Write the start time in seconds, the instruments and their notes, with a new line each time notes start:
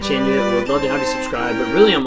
0.00 cello G3, viola G4, violin B4 D5
0.36 viola F4
0.65 cello C4, viola D#4, violin C5 A5
1.33 cello C#4, viola E4, violin A#4 G5